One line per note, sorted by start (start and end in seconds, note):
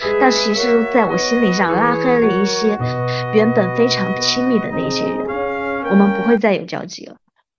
0.00 0.54 G#3
0.00 0.57 G#4
0.00 0.54 B4
0.00 1.09 E5
0.54 1.10 A#3
0.54 1.68 F#4
0.54 1.37 C#5
1.09 1.65 B3
1.09 1.64 D#5
1.39 2.20 B4
1.65 2.20 E3
1.65 2.20 G#4
1.65 2.79 C#5
2.20 2.77 F#3
2.20 4.70 F#4
2.20 2.76 A#4
2.79 4.16 B2
2.79 4.74 B4
2.79 5.28 D#5
4.16 4.72 B3
4.70 5.28 C4
4.70 5.25 D#4
4.70 5.84 G#4
5.27 6.37 C#4
5.27 5.82 C#4
5.27 5.83 F5
5.82 6.37 A#3
5.82 6.37 A#4
5.82 6.37 G5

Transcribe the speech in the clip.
但其实在我心理上拉黑了一些原本非常亲密的那些人，我们不会再有交集了。